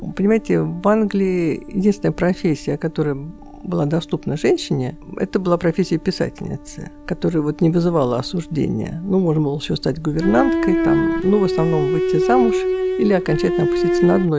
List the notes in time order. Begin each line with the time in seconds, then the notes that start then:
0.00 D4
10.20 E4
11.21 F#4
13.26 F4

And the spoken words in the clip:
Понимаете, в Англии единственная профессия, которая была доступна женщине, это была профессия писательницы, которая вот не вызывала осуждения. Ну, можно было еще стать гувернанткой, там, ну, в основном выйти замуж или окончательно опуститься на дно.